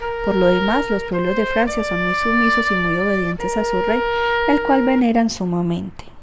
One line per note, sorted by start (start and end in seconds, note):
0.00 1.12 A#4
1.12 1.66 C5
1.66 3.34 D5
3.38 5.02 A#4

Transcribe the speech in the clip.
Por lo demás, los pueblos de Francia son muy sumisos y muy obedientes a su rey, el cual veneran sumamente.